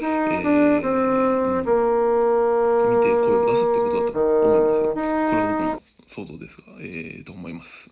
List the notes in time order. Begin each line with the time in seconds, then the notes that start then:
0.00 D#4
0.43 D4
0.82 C4
1.65 A#3
4.13 D#3
4.94 D#4